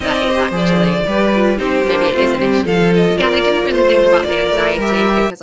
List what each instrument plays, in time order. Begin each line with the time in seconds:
0.00 cello C4, viola D#4, violin D5 D#5
0.26 viola G4, violin C5
0.50 cello F3, viola G#4, violin D5
1.06 cello G3, viola G4, violin B4
1.35 viola F4
1.57 cello C4, viola D#4, violin G4 C5
1.84 cello A#3, viola D4
2.12 cello A3, viola C4, violin F4
2.39 cello G3, violin G4
2.64 cello F3, viola F4, violin A4 F5
2.95 violin D#5
3.18 cello A#3, violin A#4 D5
3.70 cello A3, violin C5
4.22 cello A#3, violin A#4 D5
4.50 cello A3
4.76 cello G3, viola G4, violin E5